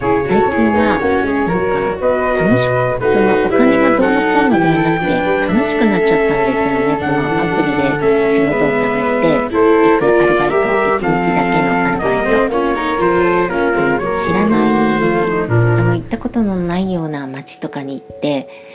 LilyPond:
<<
  \new Staff \with { instrumentName = "trumpet" } { \time 4/4 \tempo 4 = 120 cis''1 | dis''2 b'4 e''4 | fis''4 g''2 e''4~ | e''2 fis''2 |
e''2. c''4 | d''4 e''4 f''2 | dis''4 cis''4 c''4 ais'4 | cis''4 c''2 ais'4 | }
  \new Staff \with { instrumentName = "flute" } { \time 4/4 gis'8 a'8 gis'4 fis'8 gis'8 ais'4 | b'8. ais'16 b'4 fis'4 b'4 | a'4 g'8 a'8 b'4 a'4~ | a'1~ |
a'4 b'2 a'4 | ais'8 f'8 ais'4 a'2 | ais'8 c''8 f'8 ais'4 a'8 f'4 | ais'8 gis'8 fis'4 f'8 dis'8 d'4 | }
  \new Staff \with { instrumentName = "viola" } { \time 4/4 e'8 fis'8 e'8 dis'8 cis'4 fis'4~ | fis'2 dis'4 e'4 | dis'4 e'4 d'2 | cis'2 d'2 |
cis'4 b2 e'4 | f'4 g'4 c'2 | ais8 c'8 cis'8 dis'8 f'4 cis'8 c'8 | ais2 a4 f4 | }
  \new Staff \with { instrumentName = "tuba" } { \time 4/4 cis4 cis'8 b8 ais8 gis8 fis4 | b4 b,4 a4 g4 | fis4 e4 f8 g8 a4~ | a2 d8 e8 fis8 d8 |
a4 gis2 a4 | ais4 g4 f2 | g8 a8 ais4 f4 ais8 gis8 | fis8 f8 dis4 f4 ais,4 | }
>>